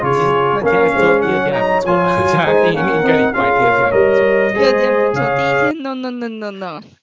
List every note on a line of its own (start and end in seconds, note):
0.00 0.62 C#3
0.00 0.60 F4
0.00 0.62 G#4
0.00 0.64 C#5
0.62 0.93 A#3
0.62 1.52 C#4
0.62 0.92 A#4
0.62 1.21 F5
0.94 1.25 G#3
0.94 1.24 C5
1.21 1.85 F#3
1.21 2.44 C#5
1.21 1.51 F#5
1.52 1.83 D#4
1.52 1.82 A#5
1.85 2.15 F3
1.85 2.44 F4
1.85 2.75 G#5
2.16 2.45 F#3
2.44 2.74 G#3
2.44 2.74 D#4
2.44 2.73 C5
2.73 3.02 A#3
2.73 3.03 C#4
2.73 3.33 A#4
2.73 3.33 F#5
3.02 3.32 C4
3.02 3.33 D#4
3.33 3.60 C#4
3.33 3.91 F4
3.33 3.66 G#4
3.33 3.91 F5
3.60 3.90 A#3
3.60 4.53 C#5
3.91 4.53 G3
3.91 4.51 A#4
3.91 5.11 D#5
4.53 5.13 G#3
4.53 5.71 G#4
4.53 5.13 C5
5.13 5.71 C#3
5.13 5.71 C#5
5.13 5.71 F5